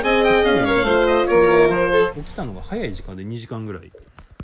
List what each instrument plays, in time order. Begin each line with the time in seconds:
0.00 bassoon C4, horn G#4, violin D#5, oboe G#5
0.24 oboe G5
0.43 bassoon C#4, oboe F5
0.64 horn A#4, violin C#5
0.82 bassoon A3, horn F4, violin C5
1.06 oboe D#5
1.26 bassoon A#3, violin A#4, oboe C#5
1.69 bassoon F3, oboe C5
1.91 violin A4